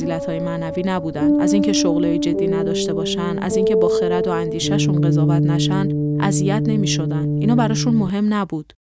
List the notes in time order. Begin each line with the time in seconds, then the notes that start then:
0.00 C#4
1.18 D4
2.32 G3
3.48 A3
4.60 D3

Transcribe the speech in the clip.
های معنوی نبودن. از اینکه شغلای جدی نداشته باشن از اینکه با خرد و اندیشهشون قضاوت نشن اذیت نمی‌شدن. اینا براشون مهم نبود.